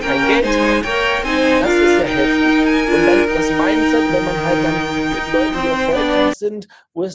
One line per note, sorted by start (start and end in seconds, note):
0.00 0.43 A#3
0.00 0.42 C#4
0.00 0.41 A#4
0.00 0.41 G5
0.41 0.83 G#3
0.41 0.83 D#4
0.41 0.82 C5
0.41 0.83 G#5
0.83 1.22 A#3
0.83 1.25 A#4
0.83 1.23 C#5
0.83 1.23 G5
1.22 1.63 C4
1.22 1.64 D#4
1.22 1.63 C5
1.22 1.63 G#5
1.63 2.06 D4
1.63 2.03 F4
1.63 5.51 A#4
1.63 2.03 F5
2.03 2.85 D#4
2.03 2.87 D#4
2.03 2.65 G5
2.65 3.27 G#5
2.87 3.27 D4
2.87 3.26 F4
3.26 5.92 D#4
3.26 4.09 D#4
3.26 6.33 G5
4.09 5.11 D#3
5.14 5.53 D#4
5.53 5.91 C4
5.53 5.94 C5
5.91 6.32 B3
5.91 6.33 D4
5.91 6.33 D5